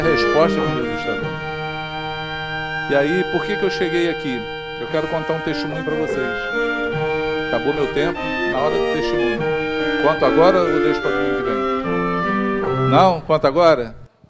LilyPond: <<
  \new Staff \with { instrumentName = "oboe" } { \time 4/4 \tempo 4 = 147 d''4 dis''4 f''4 g''4~ | g''1~ | g''1~ | g''2. f''4~ |
f''4 g''2. | a''4 ais''4. gis''8 g''4~ | g''2 f''2 | e''4 d''2 e''4 | }
  \new Staff \with { instrumentName = "clarinet" } { \time 4/4 ais'1~ | ais'1~ | ais'1~ | ais'2 c''2 |
ais'1 | dis''2 d''4 ais'4~ | ais'4 a'2 g'4~ | g'4 a'4 g'2 | }
  \new Staff \with { instrumentName = "viola" } { \time 4/4 f'4 dis'4. d'8 dis'4~ | dis'1~ | dis'1~ | dis'1 |
d'4 dis'2 g'8 f'8 | dis'8 f'8 g'4 f'4 dis'4~ | dis'4 e'4 f'4 d'4 | c'2 b4 g4 | }
  \new Staff \with { instrumentName = "double bass" } { \time 4/4 ais8 gis8 g8 dis8 ais4 dis4~ | dis1~ | dis1 | dis'4. d'8 c'8 ais8 gis4 |
ais4 dis2 dis'8 d'8 | c'4 ais2 dis4 | d'4 cis'4 d'4 b4 | c'4 f4 g4 c4 | }
>>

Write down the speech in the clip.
a resposta que Jesus está dando. E aí, por que, que eu cheguei aqui? Eu quero contar um testemunho para vocês. Acabou meu tempo, na hora do testemunho. Conto agora ou deixo para domingo que vem? Não? Conta agora?